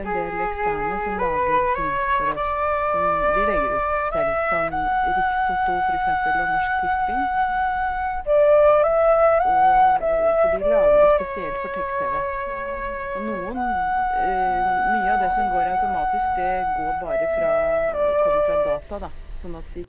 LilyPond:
\new Staff \with { instrumentName = "flute" } { \time 4/4 \tempo 4 = 102 gis'2 b'4 cis''4 | d''2. e''4 | fis''1~ | fis''2 d''4 e''4 |
fis''4 e''4 d''4 cis''4~ | cis''2. fis''4~ | fis''1~ | fis''4 e''4. d''4. | }